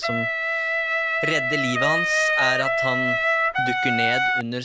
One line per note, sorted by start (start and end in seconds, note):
0.02 1.74 E5
1.74 2.62 D#5
2.64 3.52 E5
3.54 4.41 F#5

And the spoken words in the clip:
som redder livet hans, er at han dukker ned under